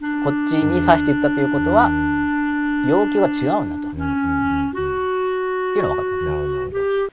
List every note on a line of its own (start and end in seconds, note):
0.00 3.95 D4
3.95 4.73 C#4
4.73 6.70 F#4
6.71 7.09 G4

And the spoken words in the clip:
こっちに指して言ったということは、要求が違うんだと。っていうのが分かったんですよ。なるほど